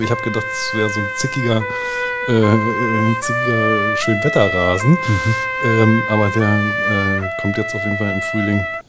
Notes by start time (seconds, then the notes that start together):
0.01 C5
1.59 B4
2.41 C5
3.21 D5
4.01 E5
4.79 C5
6.39 D5
7.21 E5